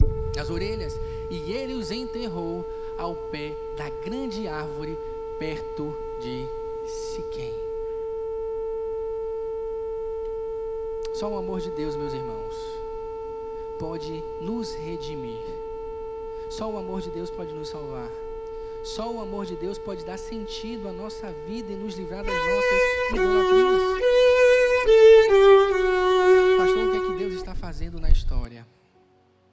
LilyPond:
\new Staff \with { instrumentName = "violin" } { \time 4/4 \tempo 4 = 70 a'1~ | a'1~ | a'1~ | a'1~ |
a'1~ | a'1~ | a'2 b'4 fis'4 | b'4 a'8 g'8 fis'2 | }